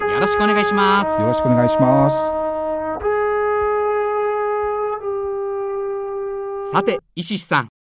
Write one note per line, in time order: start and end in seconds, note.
0.00 0.98 G#4
1.00 3.00 D#4
3.01 5.00 G#4
5.00 6.99 G4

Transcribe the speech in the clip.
よろしくお願いします。よろしくお願いします。さて、石志さん。